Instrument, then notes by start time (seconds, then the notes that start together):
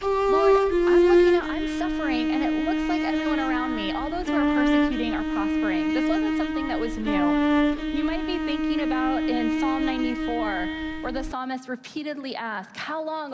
viola
0.01 G4
0.70 F4
1.41 D#4
4.26 D4
4.91 D#4
7.05 D4
7.78 D#4